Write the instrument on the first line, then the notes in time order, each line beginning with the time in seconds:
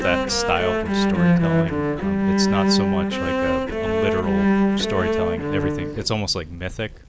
cello
0.00 C4
0.28 A#3
0.58 A3
0.86 G3
1.16 F3
1.40 E3
1.69 D3
2.01 G3
3.10 C4
3.70 A3
4.23 G3
4.81 A3
5.37 D3